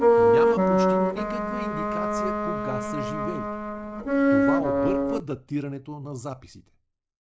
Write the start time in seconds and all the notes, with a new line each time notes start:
0.00 A#3
0.55 F#3
1.15 G#3
4.05 C#4
4.60 C#3